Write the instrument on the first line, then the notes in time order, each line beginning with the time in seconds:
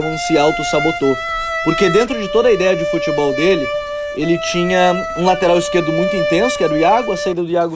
violin
0.00 F5
1.01 E5
2.08 D5
4.21 E5
5.23 D5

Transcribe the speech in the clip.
se auto-sabotou. Porque dentro de toda a ideia de futebol dele, ele tinha um lateral esquerdo muito intenso, que era o Iago, a saída do Iago